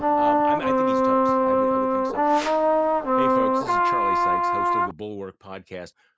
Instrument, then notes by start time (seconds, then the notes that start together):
trombone
0.00 D4
0.60 C4
2.16 D4
2.43 D#4
3.04 C4
3.67 F4